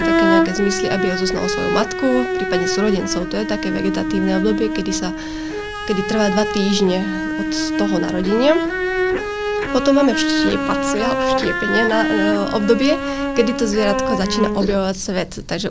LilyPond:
\new Staff \with { instrumentName = "cello" } { \time 4/4 \tempo 4 = 131 e'4 fis'2 gis'4 | fis'2~ fis'8 e'8 dis'4~ | dis'1 | gis'2. dis'4~ |
dis'2 e'4 fis'4 | gis'4 cis'4 dis'4 cis'4 | c'4 f'4 dis'4 cis'4~ | cis'2 c'4 gis4 | }